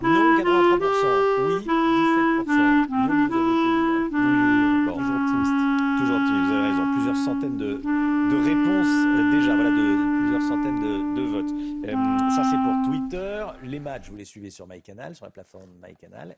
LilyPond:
\new Staff \with { instrumentName = "clarinet" } { \time 4/4 \tempo 4 = 146 e'4 f'4 g'2 | e'2 d'4 c'8 d'8 | e'2 d'2 | cis'1~ |
cis'2. d'4~ | d'1~ | d'1~ | d'4 c'2. | }